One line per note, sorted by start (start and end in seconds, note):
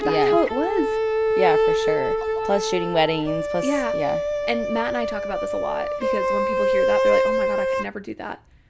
0.00 0.46 G#4
0.48 3.24 A4
3.24 6.00 D5
6.00 7.85 C5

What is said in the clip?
That's Yeah. how it was. Yeah, for sure. Plus shooting weddings. Plus Yeah. yeah. And Matt and I talk about this a lot because when people hear that, they're like, oh my God, I could never do that.